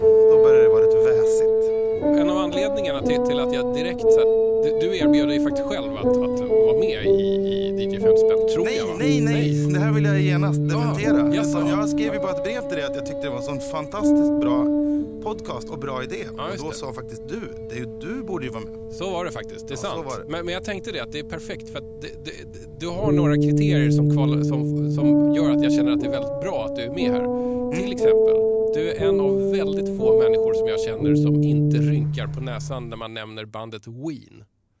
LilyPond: \new Staff \with { instrumentName = "tuba" } { \time 4/4 \tempo 4 = 60 a2 d'8 cis'8 b4 | a4 d'8 cis'8 b8 a8 g4 | a4 d2 d'4 | cis'2 d'4 a4~ |
a1~ | a2. d4~ | d4 d'4 cis'4 b4 | a4 g4 a4 d4 | }